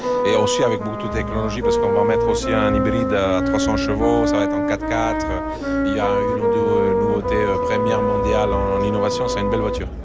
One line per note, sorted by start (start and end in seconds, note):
0.00 0.78 B3
0.78 1.58 G#3
1.61 2.40 A#3
2.40 3.19 C4
3.19 3.98 C#4
3.98 4.78 D4
4.79 5.59 D#4
5.60 5.99 C#4
5.99 6.39 B3
6.39 7.19 A#3
7.21 9.80 B3